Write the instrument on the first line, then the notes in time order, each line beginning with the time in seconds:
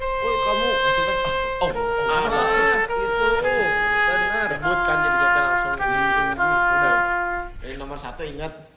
oboe
0.00 C5
1.74 A#4
2.30 A4
2.88 A#4
3.42 G#4
4.62 F4
5.77 G4
6.37 F4